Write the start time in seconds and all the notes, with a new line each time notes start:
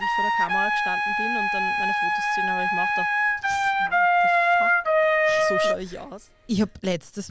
0.00 A#5
0.48 G#5
3.42 G5
3.90 F5
4.84 D#5